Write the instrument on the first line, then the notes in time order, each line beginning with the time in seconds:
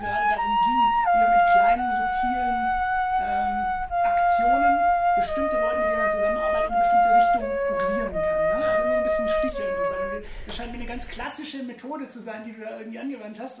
flute
0.00 G#5
0.36 A#5
1.05 F5
1.76 F#5
3.89 F5
5.27 D#5
6.68 F5
7.40 C#5
8.11 D#5
9.52 C#5